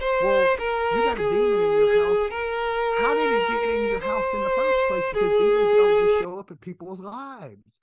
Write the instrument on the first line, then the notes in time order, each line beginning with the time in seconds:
violin
0.00 C5
0.59 A#4
1.17 G#4
2.30 A#4
4.00 C5
5.13 G#4